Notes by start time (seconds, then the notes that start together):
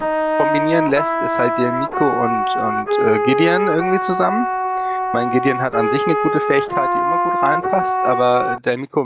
0.00 D#4
0.96 E4
1.92 F#4
2.86 G#4
3.78 F#4
5.72 G#4
6.68 F4
7.62 F#4